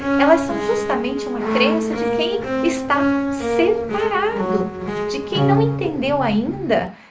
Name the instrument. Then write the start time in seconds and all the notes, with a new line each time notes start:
double bass
0.00 C#4
0.49 G#3
1.45 A3
1.94 A#3
2.43 C4
2.91 C#4
3.40 A#3
3.89 G#3
4.37 F#3
4.86 G#3
5.35 C#3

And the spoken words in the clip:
elas são justamente uma crença de quem está separado, de quem não entendeu ainda